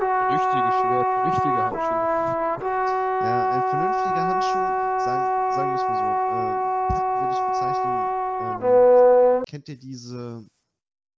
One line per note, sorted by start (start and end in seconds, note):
0.00 1.71 F#4
1.73 2.59 E4
2.60 8.60 F#4
8.60 9.44 B3